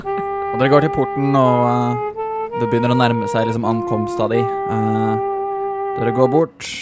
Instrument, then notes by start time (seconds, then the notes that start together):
saxophone
0.03 G4
1.41 G#4
2.13 A4
2.49 A#4
3.58 F4
4.29 G4